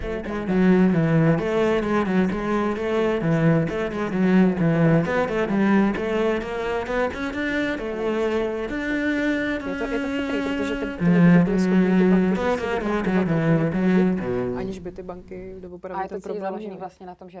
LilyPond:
\new Staff \with { instrumentName = "cello" } { \time 4/4 \tempo 4 = 131 a8 gis8 fis4 e4 a4 | gis8 fis8 gis4 a4 e4 | a8 gis8 fis4 e4 b8 a8 | g4 a4 ais4 b8 cis'8 |
d'4 a2 d'4~ | d'4 cis'2. | f4 fis2 b8 ais8 | gis8 fis8 e4 fis4 b,4 | }